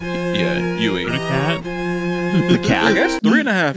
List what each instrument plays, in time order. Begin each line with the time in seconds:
0.00 cello F3, viola F4, violin C5 G#5
0.55 violin A#4
1.04 cello E3, viola G4, violin D#5 A#5
1.34 violin C#5
1.62 cello F3, viola F4, violin C5 G#5
2.68 cello C4, viola E4, violin G5
2.94 violin A#4